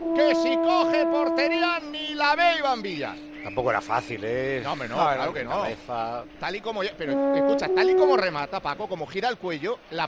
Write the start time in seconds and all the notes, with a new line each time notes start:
0.00 E4
1.75 D4
7.04 C#4
7.65 F#4